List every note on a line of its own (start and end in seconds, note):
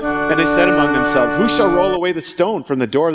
0.00 1.97 D3
0.00 1.97 D4
0.00 1.97 F#4
0.00 1.97 D5